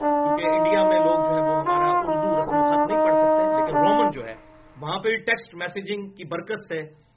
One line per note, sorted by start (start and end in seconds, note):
0.00 0.41 D4
0.41 1.65 D#4
1.65 2.05 F4
2.05 2.46 D#4
2.50 2.88 D4
2.88 3.71 D#4
3.72 4.13 D4